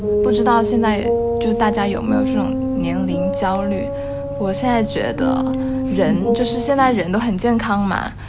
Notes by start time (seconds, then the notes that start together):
0.00 G#3
1.02 A#3
2.06 C4
3.10 C#4
5.17 C4
6.24 A#3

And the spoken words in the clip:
不知道现在就大家有没有这种年龄焦虑。我现在觉得人就是现在人都很健康嘛，